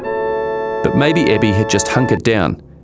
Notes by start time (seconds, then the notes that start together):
0.00 A3 E4 C#5 A5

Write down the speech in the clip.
But maybe Abby had just hunkered down